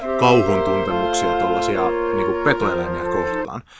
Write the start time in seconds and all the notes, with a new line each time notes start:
0.00 C4 G4 C5 E5
0.44 A#3
0.87 A3 F4 F5
1.72 A#3 C#5
2.15 A#4
2.59 F3 C5
3.02 A4
3.26 D#4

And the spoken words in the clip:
kauhun tuntemuksia tuollaisia niin petoeläimiä kohtaan.